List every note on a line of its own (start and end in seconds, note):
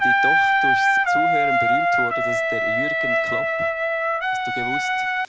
0.00 1.05 G5
1.05 2.10 F5
2.10 4.21 E5
4.21 5.25 F#5